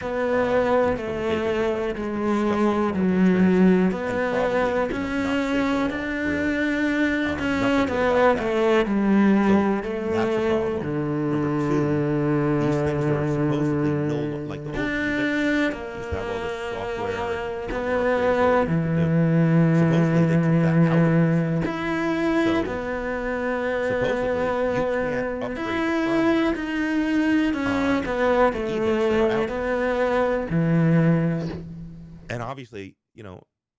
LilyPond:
\new Staff \with { instrumentName = "cello" } { \time 4/4 \tempo 4 = 61 b4 a4 gis4 fis4 | b4 cis'4 d'4. cis'8 | b8 a8 g4 a4 d4~ | d2. d'4 |
ais2 b4 e4~ | e2 e'4 b4~ | b2 e'4 dis'4 | cis'8 b8 a4 b4 e4 | }